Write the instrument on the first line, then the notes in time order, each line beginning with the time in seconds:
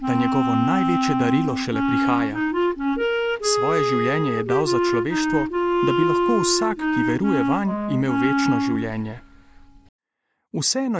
clarinet
0.00 C4
1.70 C#4
2.31 D#4
2.52 F4
2.75 C#4
2.96 A#4
3.40 G#4
4.46 G4
4.63 F4
5.06 D#4
5.49 F4
6.75 D#4
7.18 C#4
7.62 G#3
8.03 C#4